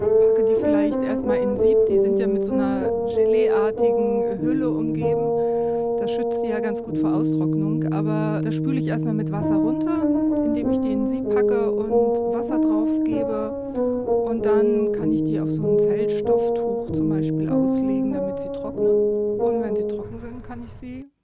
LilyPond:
\new Staff \with { instrumentName = "tuba" } { \time 4/4 \tempo 4 = 96 a4 d'8 c'8 b8 a8 g4 | c'8 ais8 a4 ais4 dis4 | ais2. dis4~ | dis2. dis'4 |
d'16 dis'16 d'8 c'4 gis4 ais4 | dis'4 cis'4 b8 ais8 gis4 | dis4 gis4 ais4 dis4 | c'4 cis'4 gis4 ais8 gis8 | }